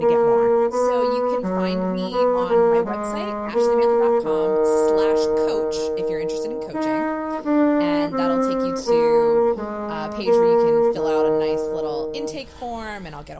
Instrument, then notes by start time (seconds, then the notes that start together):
bassoon
0.00 A#3
0.70 B3
1.42 F#3
2.10 B3
2.48 A#3
2.84 G#3
3.52 A#3
4.22 D#3
6.72 D#4
7.43 D4
8.10 C4
8.85 A#3
9.55 G#3
10.24 A#3
10.94 D#3